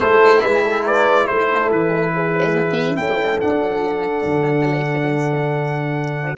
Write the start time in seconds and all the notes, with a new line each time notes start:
0.00 A3 E4 A4 C5
0.40 G#3 B4 E5
0.63 A4
0.86 B4 D5
1.27 A3 A4 C5
1.70 E3 B4
2.13 G#4
2.96 C#4 A4 G5
3.40 D4 F#5
4.24 D3